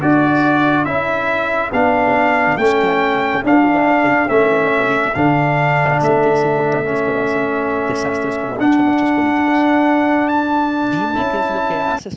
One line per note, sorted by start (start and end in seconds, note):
0.00 0.86 D4
0.00 0.86 F#4
0.00 11.99 A4
0.00 0.84 D5
0.84 1.71 C#4
0.84 1.71 E4
0.84 1.70 E5
1.72 2.57 B3
1.72 2.59 D4
1.72 2.57 F5
2.57 3.43 A3
2.57 3.44 C#4
2.57 3.43 G5
3.43 4.28 D4
3.43 4.28 F5
4.28 5.14 A3
4.28 5.14 C#4
4.28 5.14 E5
5.14 6.01 D3
5.14 6.84 D4
5.14 6.00 F5
6.01 8.58 A3
6.01 8.59 E5
6.84 8.55 C#4
8.58 11.15 D4
8.58 11.14 D4
8.58 10.28 F#5
10.28 11.99 A5
11.14 11.99 C#4
11.14 11.99 E4